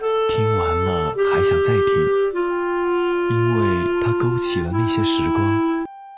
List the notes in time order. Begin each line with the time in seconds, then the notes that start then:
0.00 A4
1.16 G4
2.33 F4
4.70 E4